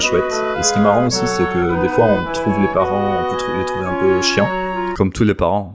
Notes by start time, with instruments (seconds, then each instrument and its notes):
0.00 bassoon B3, clarinet F#4, oboe B4, flute D#5
0.29 bassoon A3
0.54 bassoon G#3, clarinet G#4, flute F5
1.10 bassoon F#3, clarinet A4, oboe C#5, flute F#5
1.67 bassoon B3, clarinet D#4, oboe B4
2.21 bassoon E3, clarinet E4, flute G#5
2.48 oboe C#5
2.75 bassoon B3, clarinet F#4, oboe D#5, flute F#5
3.32 flute G#5
3.84 bassoon C#4, clarinet F4, oboe C#5
4.41 bassoon F#3, clarinet F#4, flute A#5
4.72 clarinet F4